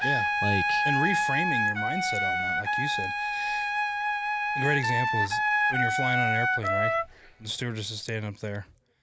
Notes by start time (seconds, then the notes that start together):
0.00 G#5
1.75 F#5
2.65 G#5
4.82 A5
5.30 G#5
5.73 F#5
6.63 E5